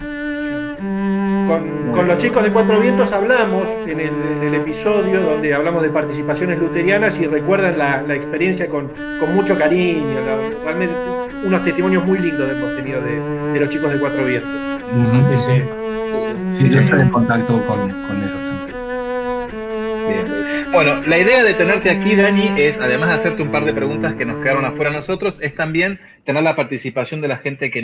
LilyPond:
\new Staff \with { instrumentName = "cello" } { \time 4/4 \tempo 4 = 77 d'4 g4 d4 g4 | a4 d4 a4 d4~ | d2.~ d8 d'8~ | d'8 a4 b4 cis'4 d'8~ |
d'8 d4 d'4 cis'8 b4 | a4 fis4 b4 cis'4 | b4 a4 d'8 cis'8 b8 a8 | g4 a4 a,4 d4 | }